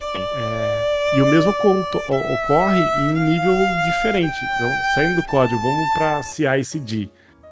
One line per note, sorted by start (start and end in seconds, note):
0.00 2.11 D5
2.11 3.14 E5
3.14 4.20 F5
4.22 5.27 G5
5.27 6.33 A5